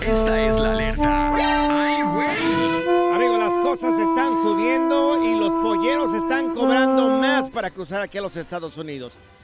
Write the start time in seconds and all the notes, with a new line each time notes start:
0.00 A3
0.94 D4
2.36 E4
2.81 F4
3.77 E4
6.56 C4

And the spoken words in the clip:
Esta es la alerta. ¡Ay, güey! Amigos, las cosas están subiendo y los polleros están cobrando más para cruzar aquí a los Estados Unidos.